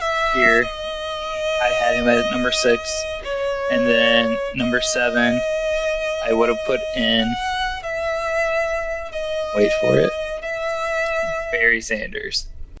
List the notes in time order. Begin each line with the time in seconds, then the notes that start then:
0.00 E5
0.61 D#5
3.24 C#5
4.59 D#5
7.17 F#5
7.83 E5
9.11 D#5
10.41 E5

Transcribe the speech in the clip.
here. I had him at number six. And then number seven, I would have put in, wait for it, Barry Sanders.